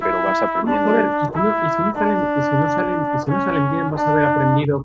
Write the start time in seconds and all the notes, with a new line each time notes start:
0.00 E4
0.66 D4
1.35 E4
1.95 D4
3.27 C#4
3.97 D4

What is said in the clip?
pero vas aprendiendo. y, si no, y si no salen, y si no salen, y si no salen bien, vas a haber aprendido